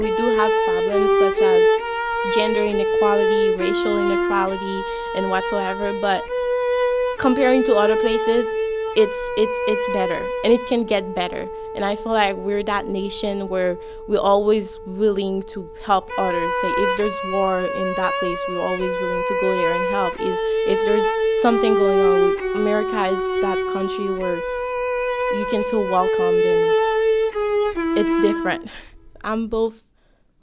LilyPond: \new Staff \with { instrumentName = "violin" } { \time 4/4 \tempo 4 = 67 a'4 g'8 a'8 ais'4 a'4 | f'4 ais'2 b'4 | a'2 b'2 | a'1~ |
a'2 b'4 cis''4~ | cis''4 b'4. a'4. | g'4 fis'2 b'4~ | b'4 a'4. gis'8 e'4 | }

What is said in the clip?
we do have problems such as gender inequality, racial inequality, and whatsoever. But comparing to other places, it's it's it's better and it can get better. And i feel like we're that nation where we're always willing to help others. Like if there's war in that place we're always willing to go there and help. Is if there's something going on with america is that country where you can feel welcomed and it's different. I'm both